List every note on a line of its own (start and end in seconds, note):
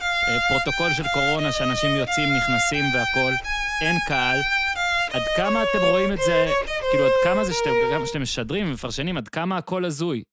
0.00 0.65 F5
0.65 0.99 G5
1.03 1.37 F5
1.38 2.06 D#5
2.06 2.73 F5
2.73 3.41 G5
3.44 4.09 G#5
4.09 4.75 G5
4.75 5.09 F5
5.10 5.44 D#5
5.44 6.12 C#5
6.17 6.46 C5
6.46 6.63 C#5
6.67 6.81 D#5
6.81 7.49 C5
7.49 8.17 A#4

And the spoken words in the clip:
אה, פרוטוקול של קורונה שאנשים יוצאים, נכנסים והכול, אין קהל. עד כמה אתם רואים את זה, כאילו עד כמה זה שאתם, שאתם משדרים ומפרשנים, עד כמה הכל הזוי.